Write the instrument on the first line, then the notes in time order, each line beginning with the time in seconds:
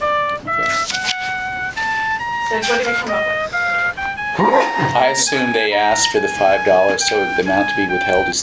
trumpet
0.00 D5
0.46 E5
0.90 F#5
1.75 A5
2.19 A#5
2.61 G5
2.84 F5
3.07 D#5
3.52 F5
3.96 G5
4.16 G#5
4.38 A#5
5.25 G#5
5.70 A#5
6.14 G#5
6.99 G5
7.45 G#5
7.89 G5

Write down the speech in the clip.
them. okay. So what do we come up with? I assume they asked for the five dollars, so the amount to be withheld is